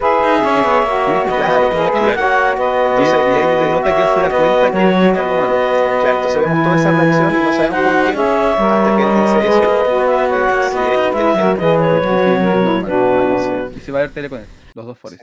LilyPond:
<<
  \new Staff \with { instrumentName = "clarinet" } { \time 4/4 \tempo 4 = 140 e''2. dis''4~ | dis''8 e''8 fis''4 dis''2~ | dis''4 e''4 dis''4 cis''4 | dis''2. gis''4~ |
gis''2 fis''4 e''4~ | e''4 dis''2~ dis''8 e''8 | fis''4 dis''4 e''4 dis''8 cis''8~ | cis''2 b'2 | }
  \new Staff \with { instrumentName = "saxophone" } { \time 4/4 b'4 cis''2 b'4~ | b'4 cis''4 b'2~ | b'4 cis''4 b'4 ais'8 cis''8 | b'1~ |
b'2 c''4 cis''4~ | cis''2 b'2 | cis''4 b'4. ais'8 b'4~ | b'4 ais'4 fis'2 | }
  \new Staff \with { instrumentName = "saxophone" } { \time 4/4 gis'2 fis'2 | gis'4 fis'2.~ | fis'1~ | fis'2. e'4~ |
e'2 fis'4 gis'4 | ais'2 gis'4 fis'4~ | fis'2 e'8 fis'8 gis'4 | fis'4. e'8 d'2 | }
  \new Staff \with { instrumentName = "cello" } { \time 4/4 e'8 dis'8 cis'8 b8 ais4 b4 | ais8 gis8 ais4 b2~ | b4 ais4 b4 fis4 | b2. e4~ |
e4 e'4 dis'4 cis'4 | g2 gis8 ais8 b4~ | b8 ais8 b8 dis'8 gis8 fis8 e4 | fis2 b,2 | }
>>